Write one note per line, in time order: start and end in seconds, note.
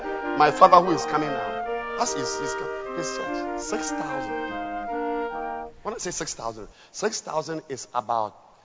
0.00 0.21 D#4
0.00 0.22 G4
0.00 0.42 A#4
0.00 0.39 G5
0.21 0.42 D4
0.21 0.42 F4
0.39 0.83 C4
0.39 0.62 D#4
0.39 0.62 C5
0.39 0.80 G#5
0.62 0.82 F4
0.62 0.81 D5
0.81 1.22 A#3
0.81 1.02 G4
0.81 1.62 D#5
0.81 1.23 G5
1.03 1.23 D#4
1.22 1.63 A3
1.22 1.62 C5
1.22 1.84 F5
1.62 2.02 A#3
1.62 2.03 A#4
1.62 2.03 D5
1.85 3.22 D#5
2.02 2.83 D#3
2.02 3.26 G4
2.02 2.84 A#4
2.84 3.25 C4
2.84 3.45 C5
3.22 3.65 D4
3.22 3.65 F4
3.22 3.62 F5
3.46 4.06 A#4
3.65 4.86 D#4
3.65 3.86 D#4
3.65 4.49 G5
3.86 4.06 D4
4.08 4.27 C4
4.08 4.86 C5
4.27 4.47 A#3
4.48 4.88 G#3
4.48 5.28 F5
4.86 5.30 A#3
4.86 5.27 D4
4.86 5.68 A#4
5.28 5.72 D#3
5.28 5.70 A#3
5.28 5.68 G5